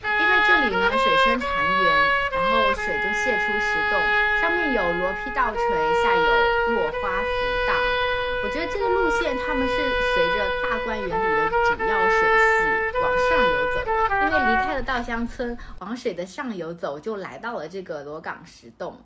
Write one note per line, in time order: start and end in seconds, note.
0.03 0.71 G#4
0.71 0.90 A#4
0.90 1.37 C5
1.40 2.31 C#5
2.31 2.76 C5
2.76 5.53 G#4
5.54 6.92 A#4
6.92 8.77 B4
8.79 9.24 A#4
9.24 11.09 B4
11.10 11.51 A4
11.51 11.74 A#4
11.78 12.93 A4
12.93 13.85 B4
13.86 14.09 A4
14.09 14.30 G4
14.30 14.76 F#4